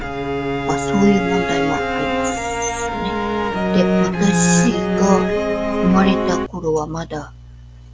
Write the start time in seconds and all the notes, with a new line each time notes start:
0.00 C#3 C#4 G#4 F5
1.17 C#4
1.78 C4
2.34 A#3 A#4
2.92 G#3
3.54 F#3 D#5
4.12 F3 G#4 G#5
4.70 F#3 D#5
5.30 G#3 C4
5.91 F#4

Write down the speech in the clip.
まあそういう問題もありますね。で、私が生まれた頃はまだ、